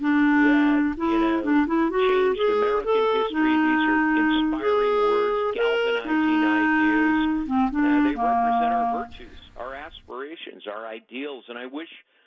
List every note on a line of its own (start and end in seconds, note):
0.00 0.94 D4
0.96 1.42 E4
1.42 1.66 D4
1.66 1.90 E4
1.90 2.35 F#4
2.35 2.82 G#4
2.83 3.30 A4
3.30 4.59 D#4
4.59 5.54 G#4
5.55 6.02 A#4
6.05 7.46 D#4
7.46 7.70 C4
7.71 8.14 D4
8.14 9.08 A#3